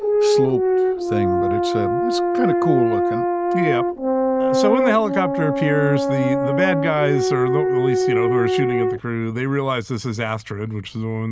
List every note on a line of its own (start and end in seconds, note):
0.00 0.48 G#4
0.48 0.96 F#4
0.96 3.96 F4
3.96 4.96 C4
4.97 6.96 C#4
6.96 8.96 F#4